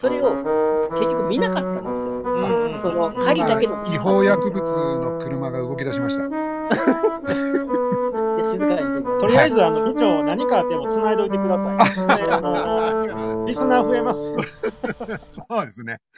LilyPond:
\new Staff \with { instrumentName = "bassoon" } { \time 4/4 \tempo 4 = 133 b,8 cis8 dis4 e4 fis4 | b,4 b8 ais8 gis4 b8 a8 | gis4 b4 e2~ | e4 cis'4 dis'4 e'4 |
cis'4 b4 a4 d'8 cis'8 | b4 a4 d'4 b4 | a4 g4. fis8 e8 d8 | a4 a,4 d2 | }